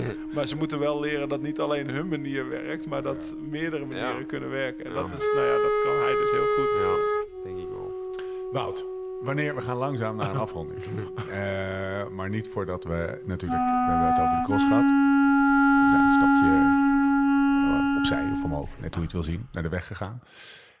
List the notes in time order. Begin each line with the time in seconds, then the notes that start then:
0.00 D#4
5.17 G#4
7.24 F#4
13.45 B3
14.47 C#4